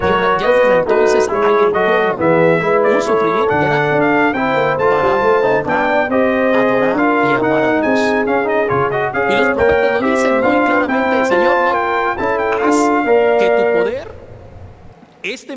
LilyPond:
<<
  \new Staff \with { instrumentName = "trumpet" } { \time 4/4 \tempo 4 = 138 cis''4 dis''4 b'4 cis''4 | dis''4 e''4. d''8 cis''4 | fis''4~ fis''16 f''8. g''4 a''4~ | a''4 g''4 dis''2 |
f''4 fis''4 gis''4 f''8 dis''8 | cis''8 dis''8 f''4 g''4 e''4 | f''4 g''4 a''4 g''4 | a''8 g''8 f''2. | }
  \new Staff \with { instrumentName = "horn" } { \time 4/4 ais'4 b'4 fis'4 gis'4 | a'4 gis'4 b'4 a'4~ | a'2 c''2~ | c''4 d''4 c''2 |
ais'2 gis'2~ | gis'4 cis''2 c''4~ | c''8 b'8 c''2 ais'4 | a'2 d''2 | }
  \new Staff \with { instrumentName = "trombone" } { \time 4/4 fis'2 dis'4 e'4 | fis'4 b4 e'2 | d'2 e'4 f'4~ | f'8 dis'8 d'4 g'4 gis'4 |
f'4 dis'2 cis'8 dis'8 | f'8 fis'8 gis'4 ais'4 g'4 | f'4 e'4 f'2 | e'4 f'4 ais'2 | }
  \new Staff \with { instrumentName = "tuba" } { \time 4/4 fis4 b4 a4 gis4 | fis4 e4 gis4 a4 | d4 d'4 c'8 ais8 a8 g8 | a4 b4 c'2 |
d'4 dis'4 c'4 cis'4 | cis4 cis'8 c'8 ais4 c'4 | d'4 c'4 f'2 | cis'4 d'4 ais2 | }
>>